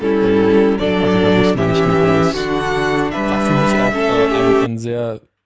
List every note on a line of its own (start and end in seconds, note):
0.00 0.78 G3
0.00 0.78 C#4
0.00 0.79 E4
0.00 0.78 A4
0.78 1.56 F#3
0.78 1.56 D4
0.78 1.56 A4
0.78 1.56 D5
1.56 2.34 E3
1.56 2.34 C#4
1.56 2.33 G4
1.56 2.35 E5
2.33 3.12 D3
2.33 3.92 D4
2.33 3.11 F#4
2.33 3.11 F#5
3.11 3.92 G3
3.11 3.90 B4
3.11 4.66 E5
3.92 4.66 A3
3.92 4.66 C#4
3.92 4.29 A4
4.29 4.66 G4